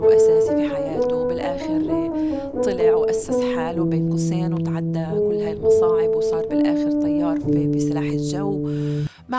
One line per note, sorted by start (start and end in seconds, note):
0.00 0.47 A3
0.47 0.67 D4
0.67 0.91 C#4
0.95 1.40 B3
1.40 1.60 C#4
1.60 1.83 D#4
1.88 2.11 E4
2.11 2.30 D#4
2.30 2.53 C#4
2.55 2.78 B3
2.78 3.24 A3
3.28 3.73 B3
3.73 5.10 E3
5.10 5.56 G#3
5.62 6.49 A3
6.49 7.42 D4
7.43 9.06 D3